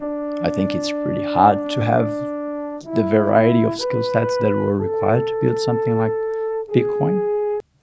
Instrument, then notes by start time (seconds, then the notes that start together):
horn
0.00 D4
2.84 E4
3.79 B4
4.77 A4
6.68 G#4